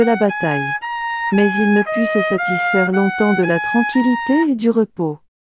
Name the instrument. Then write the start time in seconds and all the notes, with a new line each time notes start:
trumpet
0.00 F#5
0.28 G#5
0.81 A#5
1.33 G#5
1.85 D#5
2.37 F5
2.92 F#5
3.43 G#5
3.93 A#5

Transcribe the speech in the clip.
la bataille. Mais il ne put se satisfaire longtemps de la tranquillité et du repos.